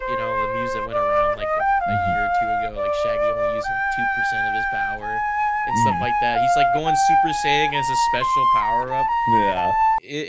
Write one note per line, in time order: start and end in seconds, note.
0.00 0.90 C5
0.91 1.36 D5
1.38 1.59 D#5
1.59 1.80 G5
1.80 2.71 F5
2.75 3.62 D5
3.62 4.99 G5
5.00 5.69 G#5
5.69 5.91 A#5
5.91 6.34 G#5
6.34 6.80 F5
6.84 7.26 G5
7.26 7.71 G#5
7.72 8.18 A#5
8.20 8.61 C6
8.61 8.84 A#5
8.89 9.08 A5
9.08 9.53 A#5
9.55 9.98 A5